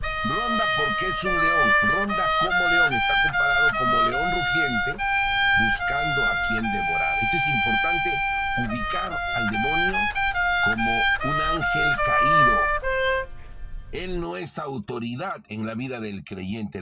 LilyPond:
\new Staff \with { instrumentName = "oboe" } { \time 4/4 \tempo 4 = 145 dis''2. d''4~ | d''4 dis''4 f''4 g''4 | f''4 dis''4 f''2 | g''2 f''2 |
g''1~ | g''4 dis''4 f''4 g''4 | gis''8 g''8 f''4 g''4 dis''4 | f''4 d''2 c''4 | }